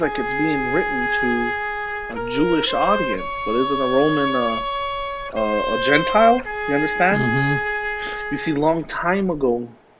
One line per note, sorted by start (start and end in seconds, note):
0.00 2.14 G#4
2.14 2.67 A#4
2.67 3.17 C5
3.17 5.31 C#5
5.35 6.42 C5
6.45 8.59 G#4